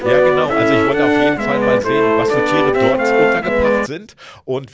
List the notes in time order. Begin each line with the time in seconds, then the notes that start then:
0.00 B3 F#4 B4 D5
0.46 C#4 E4 A4 E5
0.92 D4 F#5
1.36 G#3 B3 B4 E5
1.60 D5
1.82 A3 E4 A4 C5
2.29 B3 D4 D5
2.49 G4
2.73 C4 E5
2.95 A3 A4 F5
3.42 G#3 B3 B4 E5
3.64 D5